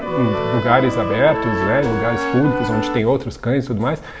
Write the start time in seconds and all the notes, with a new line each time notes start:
0.00 B3 F#4 B4 D5
0.32 A3
0.62 G#3 E4 E5
0.88 D5
1.21 A3 A4 C#5
1.79 A#3 C#5 F#5
2.12 C#4
2.39 B3 D4 B4
2.71 A4